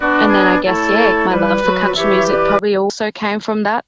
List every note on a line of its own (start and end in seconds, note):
0.00 0.64 B3
0.00 0.64 D4
0.00 0.28 F#4
0.00 0.64 D5
0.28 0.60 G#4
0.64 1.31 A3
0.64 1.62 E4
0.64 1.30 A4
0.64 1.30 C#5
1.30 1.63 G3
1.30 1.95 B4
1.63 1.96 F#3
1.63 1.96 F#4
1.95 2.59 E3
1.95 2.59 G4
1.95 2.27 C#5
1.95 2.27 E5
2.27 2.59 B4
2.27 2.59 D5